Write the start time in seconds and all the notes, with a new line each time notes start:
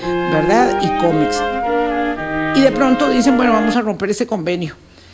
0.00 F3 F4 C5 G#5
0.54 G3 A#4 G5
0.79 D#4 D#5
1.07 G#3 C5 F5
1.34 D4
1.48 C4
1.62 A#3 D4 A#4
1.89 G#4
2.15 D#3 D#4 G4 D#5
2.68 G#3 C5 F5
3.23 A#3 D4 A#4
3.51 G#4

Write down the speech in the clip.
¿verdad? Y Comex. Y de pronto dicen, bueno, vamos a romper ese convenio.